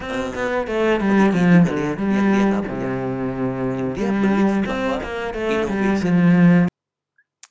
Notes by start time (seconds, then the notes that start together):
0.00 C4
0.35 B3
0.67 A3
1.00 G3
1.33 F3
1.68 D3
1.97 G3
2.68 C3
3.97 G3
4.65 C4
5.03 A#3
5.34 A3
5.68 G3
6.02 F3